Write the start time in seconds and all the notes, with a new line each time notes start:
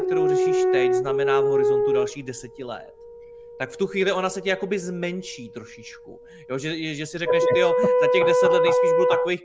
0.00 F#4
1.04 G#4
2.08 A#4
7.25 B4